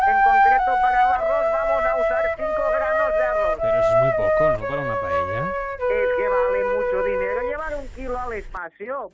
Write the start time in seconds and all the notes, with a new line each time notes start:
0.00 G5
0.58 F#5
1.18 E5
2.37 D#5
3.58 E5
4.12 D#5
4.60 C#5
5.79 B4